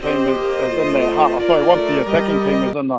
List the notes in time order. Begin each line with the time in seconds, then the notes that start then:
0.00 C4 G4 C5 D#5
0.36 A#3
0.68 A3 F4
1.37 A#3 A#4 D5
1.72 A3
2.05 G3 G4 D#5